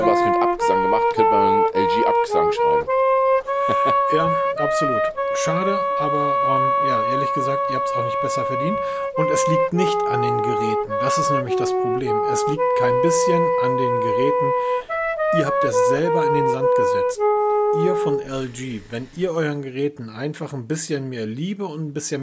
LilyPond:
\new Staff \with { instrumentName = "saxophone" } { \time 4/4 \tempo 4 = 105 f'4 ais'4 a'4 ais'4 | gis'8 ais'8 c''4 cis''2 | dis''4 cis''2.~ | cis''1 |
c''4 gis'2 cis''4 | fis'4 gis'4 b'2~ | b'2 e''8 dis''8 cis''8 b'8 | ais'4 b'4 gis'2 | }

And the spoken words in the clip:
hat man was mit Abgesang gemacht, könnte man LG Abgesang schreiben. ja, absolut. Schade, aber ähm, ja, ehrlich gesagt, ihr habt es auch nicht besser verdient. Und es liegt nicht an den Geräten. Das ist nämlich das Problem. Es liegt kein bisschen an den Geräten. Ihr habt es selber in den Sand gesetzt. Ihr von LG, wenn ihr euren Geräten einfach ein bisschen mehr Liebe und ein bisschen